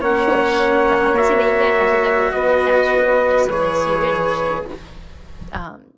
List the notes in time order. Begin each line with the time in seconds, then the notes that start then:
0.00 A#3 C#4 C#5 F#5
1.16 F#4 E5
2.31 B3 B4 D#5
3.49 E3 G#4 C#5